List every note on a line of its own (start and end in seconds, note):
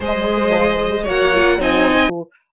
0.00 1.06 G#3
0.00 1.05 G#4
0.00 1.03 C5
0.00 1.08 D#5
1.03 1.60 A#3
1.03 1.32 F#4
1.03 1.56 C#5
1.03 1.61 F#5
1.33 1.59 F4
1.59 2.10 C4
1.59 2.10 D#4
1.59 2.10 D#5
1.59 2.10 G#5